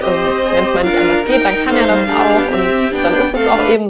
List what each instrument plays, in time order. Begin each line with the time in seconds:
0.00 cello C4, viola G4, violin C5 D#5
0.45 viola G#4
0.65 viola G4
0.81 cello D4, viola F4, violin A#4 F5
1.26 cello D#4, viola D#4, violin G5
1.67 cello A3, violin C5 F5
1.88 cello G3
2.06 cello A3, viola D4, violin G4
2.30 cello B3
2.47 viola C4, violin E5
2.53 cello C4
2.91 cello B3, viola D4, violin G5
3.34 cello A3, viola C4, violin A4 F5
3.53 viola D4, violin B4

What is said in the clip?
Also wenn es mal nicht anders geht, dann kann er das auch und dann ist es auch eben